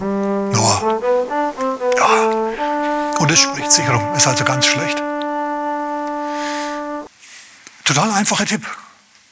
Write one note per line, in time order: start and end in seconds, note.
0.00 0.76 G3
0.80 1.00 A3
1.00 1.26 B3
1.29 1.54 D4
1.56 1.78 C4
1.78 2.04 B3
2.06 2.56 A3
2.56 3.32 D4
3.32 3.58 C#4
3.59 7.05 D4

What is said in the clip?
Noah. Ja. Und es spricht sich rum. Ist also ganz schlecht. Total einfacher Tipp.